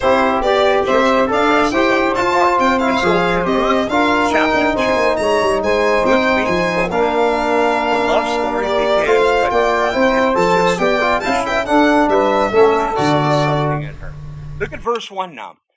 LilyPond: <<
  \new Staff \with { instrumentName = "violin" } { \time 4/4 \tempo 4 = 139 c''4 d''4 e''4 f''4 | g''4 a''4 g''8 f''4. | dis''4 f''4 g''4 gis''4 | ais''4 gis''4 g''4 gis''4 |
f''1 | d''4 f''4 g''2 | a''4 g''4 a''8 g''8 fis''4 | e''2 d''2 | }
  \new Staff \with { instrumentName = "saxophone" } { \time 4/4 g'2 c''4 d''4 | c''1~ | c''4 ais'2 c''4 | cis''4 c''2. |
ais'1~ | ais'4 c''4 d''4 c''4~ | c''4 d''4 f''8 e''8 a'4 | b'4 a'2. | }
  \new Staff \with { instrumentName = "trombone" } { \time 4/4 e'4 g'2 a'4 | g'4 f'4. e'8 gis'4 | g'4 f'4 dis'2~ | dis'1 |
d'1 | g'4 f'2 e'4 | a'4 g'8 f'8 e'4 d'4~ | d'4 cis'4 fis'2 | }
  \new Staff \with { instrumentName = "tuba" } { \time 4/4 c'4 b4 c'4 d'4 | e'4 f'4 c'4 f4 | c'4 d'4 dis'8 d'8 c'8 ais8 | gis8 g8 gis4 c'4 f4 |
ais1~ | ais4 a4 ais4 c'4 | f4 b4 cis'4 d'4 | g4 a4 d2 | }
>>